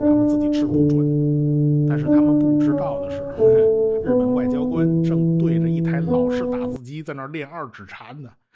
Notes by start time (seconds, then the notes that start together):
0.00 D4
0.70 D3
2.05 D4
2.69 C#4
3.37 A3
4.06 B3
4.73 E3
6.07 B3